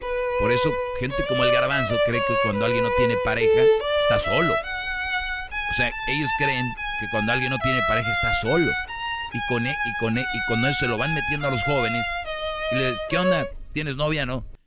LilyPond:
\new Staff \with { instrumentName = "violin" } { \time 4/4 \tempo 4 = 142 b'2~ b'8 cis''8 d''4 | e''8 d''8 cis''4 b'2 | a'4 d''4 e''4 fis''4~ | fis''4 gis''4 a''2 |
gis''2 e''4 f''4 | fis''4 ais''4 gis''2 | fis''2 gis''4 f''4~ | f''4 dis''2 cis''4 | }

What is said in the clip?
Por eso gente como el garbanzo cree que cuando alguien no tiene pareja, está solo. O sea, ellos creen que cuando alguien no tiene pareja está solo. Y con, e, y con, e, y con eso se lo van metiendo a los jóvenes. Y les, ¿qué onda? ¿Tienes novia no?